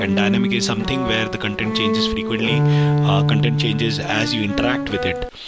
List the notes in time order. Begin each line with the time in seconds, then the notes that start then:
0.00 G3
0.83 F#3
1.65 A3
2.47 D3
4.07 D4
4.47 C#4
4.89 B3